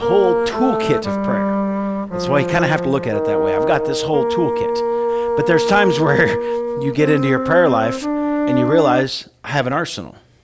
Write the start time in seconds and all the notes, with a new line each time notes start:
0.00 A#3
0.50 A3
1.03 G3
2.09 F3
3.09 D#3
4.11 A#3
6.97 C4
8.00 D4